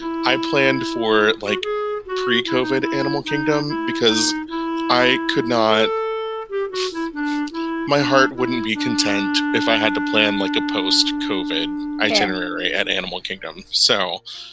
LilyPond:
\new Staff \with { instrumentName = "clarinet" } { \time 4/4 \tempo 4 = 148 e'2.~ e'8 fis'8 | gis'4 fis'4 e'8 dis'8 e'4 | dis'4 e'4 dis'4 e'4~ | e'2 a'2 |
g'8 fis'8 e'8 d'4 e'4 d'8~ | d'8 e'4 d'2~ d'8~ | d'1~ | d'1 | }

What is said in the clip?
I planned for like pre-COVID Animal Kingdom because I could not. My heart wouldn't be content if I had to plan like a post-COVID itinerary at Animal Kingdom. So,